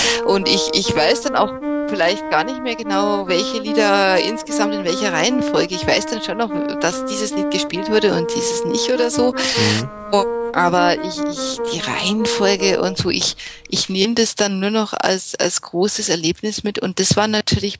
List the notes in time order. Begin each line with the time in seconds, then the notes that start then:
0.01 A#3
0.39 D#3
0.83 A#3
1.22 C4
1.60 D4
2.02 D#4
2.83 D4
3.25 C4
3.64 D4
4.05 D#4
4.47 D4
4.85 C4
5.27 D4
5.70 D#4
6.47 D4
6.89 C4
7.29 D4
7.74 D#4
8.12 A#3
8.93 D#4
9.11 D4
9.31 C4
9.52 A#3
9.74 G#3
10.16 A#3
10.53 C4
10.74 D4
10.95 D#4
11.15 D4
11.35 C4
11.56 A#3
11.76 G#3
12.17 A#3
12.56 D#3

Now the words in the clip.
und ich ich weiß dann auch vielleicht gar nicht mehr genau, welche Lieder insgesamt in welcher Reihenfolge. Ich weiß dann schon noch, dass dieses Lied gespielt wurde und dieses nicht oder so. Mhm. aber ich, ich die Reihenfolge und so, ich ich nehme das dann nur noch als als großes Erlebnis mit und das war natürlich